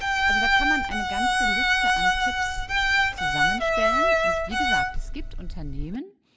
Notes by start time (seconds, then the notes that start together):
0.00 G5
0.90 F#5
2.67 G5
3.17 F#5
3.60 E5
4.50 F#5